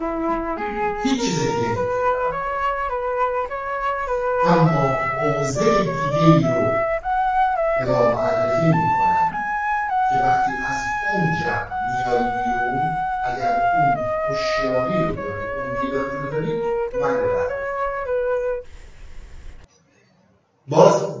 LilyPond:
\new Staff \with { instrumentName = "flute" } { \time 4/4 \tempo 4 = 103 e'4 gis'4 ais'4 b'4 | cis''4 b'4 cis''4 b'4 | e''4. d''8 cis''8 d''8 e''4 | fis''4 e''8 d''8 e''4 a''4 |
gis''4 fis''4 gis''2 | fis''2. f''4 | dis''2 cis''2 | ais'4 b'4 cis''4 b'4 | }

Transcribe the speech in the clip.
کنید هیچ چیز دیگه نمی‌تونید عمل کنید اما حوزه دیگه ای رو به ما معرفی می‌کنن که وقتی از اون جمع میای بیرون اگر اون هوشیاری رو داری اون بیداری رو داری من به دردت می‌خورم. باز